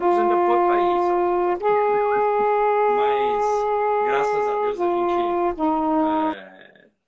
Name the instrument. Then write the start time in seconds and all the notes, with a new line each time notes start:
saxophone
0.00 F4
1.60 G#4
4.74 F4
5.54 D#4